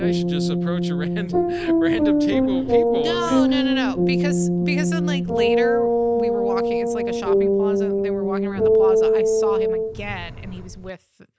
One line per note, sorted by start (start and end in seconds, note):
0.00 1.32 F3
1.33 1.65 F4
1.65 1.98 E4
1.98 2.30 D4
2.31 2.64 C4
2.68 3.29 A#3
3.29 3.95 C4
3.95 5.27 F3
5.28 7.24 A#3
7.24 8.56 G3
8.58 9.90 A3